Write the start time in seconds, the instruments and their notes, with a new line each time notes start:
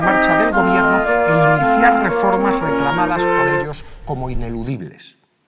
0.00 bassoon C4, clarinet D#4, oboe G4, flute D#5
0.51 bassoon A3, clarinet C4, oboe F4, flute F5
0.81 flute D#5
1.05 bassoon A#3, clarinet A#3, flute D5
1.56 bassoon A3, clarinet C4, flute F5
2.07 bassoon A#3, clarinet A#3, flute C#5
2.36 clarinet C4
2.58 bassoon A#2, clarinet C#4, oboe A#4
2.93 clarinet D#4
3.13 bassoon F3, clarinet F4, oboe A4, flute C5